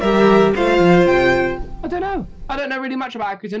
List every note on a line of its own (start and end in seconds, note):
0.00 0.53 G3
0.00 0.55 G4
0.00 0.52 A#4
0.00 0.52 E5
0.55 0.78 A3
0.55 1.59 F4
0.55 1.58 C5
0.55 1.06 F5
0.78 1.04 F3
1.04 1.56 C3
1.04 1.57 G5